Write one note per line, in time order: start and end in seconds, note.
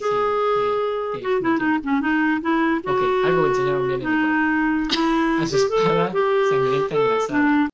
0.01 1.21 G#4
1.21 1.41 F#4
1.41 1.58 E4
1.58 1.78 D#4
1.83 2.01 C#4
2.01 2.41 D#4
2.41 2.81 E4
2.83 4.00 F#4
4.00 4.90 D#4
4.91 5.50 E4
5.50 5.69 G4
5.69 6.09 A4
6.12 6.91 G4
6.91 7.29 A4
7.29 7.69 D4